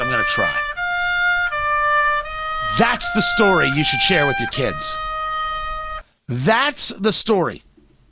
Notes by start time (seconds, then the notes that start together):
0.00 D5
0.76 F5
1.50 D5
2.23 D#5
3.01 F5
3.76 G5
4.53 D#5